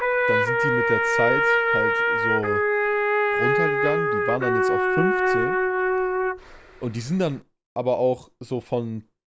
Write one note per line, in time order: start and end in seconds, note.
0.00 0.46 B4
0.46 2.42 A#4
2.43 4.39 G#4
4.41 6.38 F#4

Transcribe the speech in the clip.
dann sind die mit der Zeit halt so runtergegangen. Die waren dann jetzt auf 15 und die sind dann aber auch so von